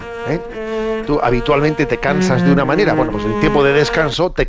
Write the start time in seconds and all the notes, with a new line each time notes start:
0.00 A#3
0.54 A3
1.04 A#3
2.07 F#3
2.31 F3
2.60 D#3
3.11 G#3
3.60 A#3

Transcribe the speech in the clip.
¿eh? Tú habitualmente te cansas de una manera, bueno, pues en el tiempo de descanso te